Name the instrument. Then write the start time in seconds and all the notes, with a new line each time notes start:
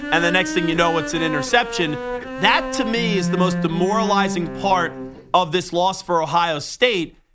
cello
0.00 D4
0.37 D#4
0.78 D4
1.12 C4
1.48 A#3
1.85 B3
2.23 C4
2.95 F3
3.70 G3
4.40 C3